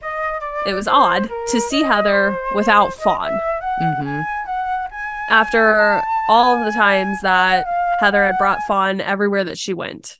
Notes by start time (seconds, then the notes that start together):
0.01 D#5
0.40 D5
0.85 C5
1.29 A#4
1.70 D#5
2.12 C5
2.97 D#5
3.22 E5
3.60 F#5
4.04 G#5
4.45 F#5
4.91 G#5
5.77 A5
6.37 G#5
7.22 F#5
7.65 F5
8.09 F#5
8.48 G#5